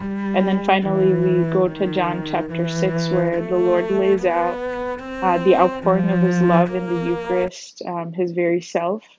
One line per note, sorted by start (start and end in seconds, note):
0.00 0.82 G3
0.84 1.65 E3
1.65 2.48 D#3
2.49 3.32 E3
3.35 4.18 A3
4.18 4.99 B3
4.99 5.82 C4
5.83 6.66 F3
6.67 7.48 A#3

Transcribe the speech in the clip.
And then finally, we go to John chapter 6, where the Lord lays out uh, the outpouring of his love in the Eucharist, um, his very self,